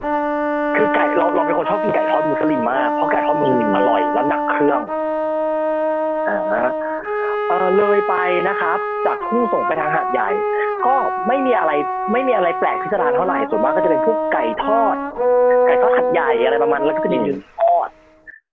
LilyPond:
\new Staff \with { instrumentName = "trombone" } { \time 4/4 \tempo 4 = 111 d'2. dis'4~ | dis'4 d'2.~ | d'4 dis'2.~ | dis'4 gis'2.~ |
gis'4 f'4 fis'4 gis'4 | fis'1 | b8 cis'8 dis'2 cis'4 | b2 ais4 dis'4 | }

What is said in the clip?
คือไก่เราเราเป็นคนชอบกินไก่ทอดมุสลิมมากเพราะไก่ทอดมุสลิมอืมอร่อยและหนักเครื่องอ่าเออเลยไปนะครับ จากทุ่งส่งไปทางหาดใหญ่ก็ไม่มีอะไรไม่มีอะไรแปลกพิสดารเท่าไหร่ส่วนมากก็จะเป็นพวกไก่ทอดไก่ทอดหัดใหญ่อะไรประมาณนั้นแล้วก็จะมีเนื้อทอด